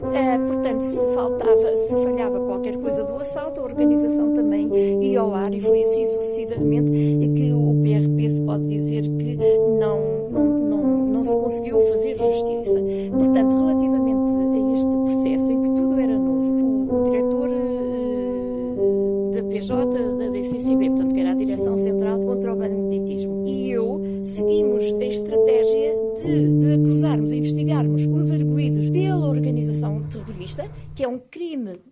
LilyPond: \new Staff \with { instrumentName = "tuba" } { \time 4/4 \tempo 4 = 64 c'4 b8 a8 b4 cis'4 | d'4 g4 a4 d4~ | d2 a4 d'8 c'8 | ais8 a8 ais8 g8 c'2~ |
c'2 b2 | g4 b4 c'4 g4~ | g2 gis4 a4 | d1 | }